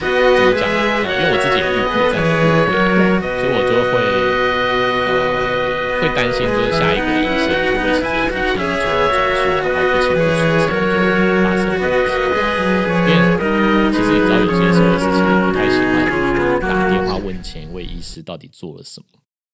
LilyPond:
<<
  \new Staff \with { instrumentName = "oboe" } { \time 4/4 \tempo 4 = 112 dis''4 e''4 fis''8 e''8 dis''4 | cis''2 dis''2~ | dis''1~ | dis''8 e''8 fis''2 gis''8 fis''8 |
e''2 dis''4 cis''4~ | cis''2 dis''2 | cis''4 dis''4 b'4 cis''8 b'8 | ais'4 gis'2 fis'4 | }
  \new Staff \with { instrumentName = "clarinet" } { \time 4/4 b'2 cis''4. b'8~ | b'4 ais'4 b'2~ | b'1~ | b'1 |
cis''2 b'2 | ais'2 b'2~ | b'4 ais'4 gis'2 | fis'2 f'4 fis'4 | }
  \new Staff \with { instrumentName = "cello" } { \time 4/4 fis'4 gis'4 fis'4. gis'16 a'16 | gis'4 fis'2.~ | fis'1 | gis'4 dis'8 e'8 fis'8 dis'8 e'8 fis'8 |
gis'4 fis'2 gis'4 | fis'2. gis'4~ | gis'4 dis'2 cis'4~ | cis'4 dis'4 cis'8 b8 ais4 | }
  \new Staff \with { instrumentName = "cello" } { \time 4/4 b4 gis4 ais4 b4 | e4 fis4 b,2~ | b,2. b8 ais8 | gis8 e8 b8 cis'8 dis'8 b8 e'8 dis'8 |
cis'8 b8 ais4 b4 e4 | fis2 b8 ais8 gis8 fis8 | f4 g4 gis8 fis8 f4 | fis4 b,4 cis4 fis4 | }
>>